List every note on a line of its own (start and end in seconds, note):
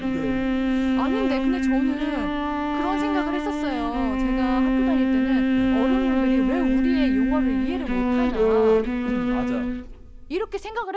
0.00 1.97 C4
1.98 3.92 D4
3.92 7.86 C4
7.87 8.35 B3
8.35 8.84 A3
8.85 9.83 B3